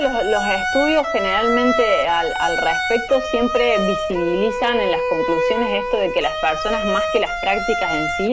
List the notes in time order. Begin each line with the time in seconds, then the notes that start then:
0.00 F#5
1.03 E5
2.07 F#5
3.08 D#5
4.13 B4
6.20 D#5
7.26 F5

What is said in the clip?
los, estudios generalmente al, al, respecto siempre visibilizan en las conclusiones esto de que las personas más que las prácticas en sí